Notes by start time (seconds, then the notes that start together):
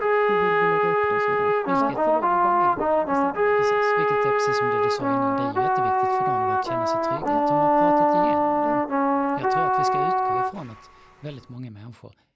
0.00 G#4
1.65 C#4
1.96 D#4
2.21 F4
2.79 D#4
3.06 C#4
3.34 G#4
4.99 C#4
5.55 F#4
6.66 E4
7.24 D4
8.88 C#4
9.43 F#4